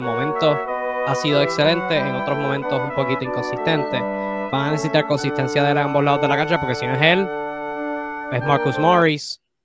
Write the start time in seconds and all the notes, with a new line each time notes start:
0.00 A#3 F#4 C#5 F#5
0.34 E5
0.64 B3 B4 D#5
1.27 E3 G4 E5
1.62 F#3 F#4 F#5
1.93 G3 E4 G5
2.27 A3
2.58 B3 D4 F#5
2.89 C#4 E5
3.23 D4 F#4 D5
3.56 A3 E5
3.88 G3 B4
4.49 A3 C#4 A4
5.16 D3 D4 F#5
7.74 D4
8.39 A#3 A#4 G5
8.72 A3 C5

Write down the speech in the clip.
momentos ha sido excelente, en otros momentos un poquito inconsistente van a necesitar consistencia de ambos lados de la cancha, porque si no es él, es Marcus Morris.